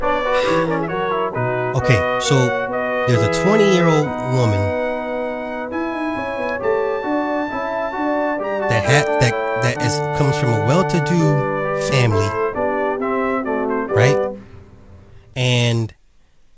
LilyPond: <<
  \new Staff \with { instrumentName = "trumpet" } { \time 4/4 \tempo 4 = 134 d''4 cis''8 d''16 e''16 cis''4 b'4 | dis''4 fis''4 dis''4 e''4~ | e''4 fis''2.~ | fis''8. gis''2 a''4~ a''16~ |
a''2~ a''8. ais''8 a''8 g''16~ | g''4.~ g''16 fis''2~ fis''16~ | fis''4 d''2 c''4 | d''4 e''4 d''8 c''8 d''4 | }
  \new Staff \with { instrumentName = "horn" } { \time 4/4 cis''8 b'4 ais'16 gis'16 ais'4 fis'4 | b'4 cis''4 b'2~ | b'1~ | b'4.~ b'16 cis''2 d''16~ |
d''8. e''4 d''2~ d''16~ | d''8. cis''4 a'2~ a'16~ | a'4 b'2 a'4 | g'2 fis'4 g'4 | }
  \new Staff \with { instrumentName = "trombone" } { \time 4/4 d'8 fis'8 g'8 cis'8 fis'8 e'8 dis'4 | fis'2. gis'4~ | gis'4 dis'2.~ | dis'8. e'2 g'4 fis'16~ |
fis'8. e'4 fis'4 g'8 fis'8 e'16~ | e'16 d'8 e'4 d'2~ d'16~ | d'2 g'4 e'4 | d'4 c'4 a4 b4 | }
  \new Staff \with { instrumentName = "tuba" } { \time 4/4 b4 e4 fis4 b,4 | b4 ais4 b4 e4~ | e4 b2.~ | b8. e'8 dis'8 cis'8 b8 a4 d'16~ |
d'8. cis'4 d'4 g4 a16~ | a4.~ a16 d2~ d16~ | d4 g2 a4 | b4 c'2 g4 | }
>>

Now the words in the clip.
Okay, so there's a 20 year old woman that ha- that that is comes from a well-to-do family, right? And